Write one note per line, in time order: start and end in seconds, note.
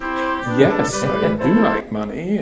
0.00 0.44 C4
0.00 0.44 E4
0.00 0.68 G4
0.00 0.42 C5
0.42 0.90 B3
0.42 0.90 D4
0.42 1.33 D5
0.68 0.91 A4
0.90 1.37 G3
0.90 1.35 G4
0.90 1.36 B4
1.37 1.80 A3
1.37 1.80 E4
1.37 1.80 A4
1.37 1.80 C5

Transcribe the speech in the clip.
Yes, I do like money.